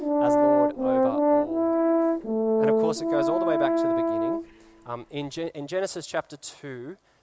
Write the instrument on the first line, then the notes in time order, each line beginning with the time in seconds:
horn
0.00 D4
0.76 C4
1.11 D4
1.45 E4
2.24 A3
2.96 E4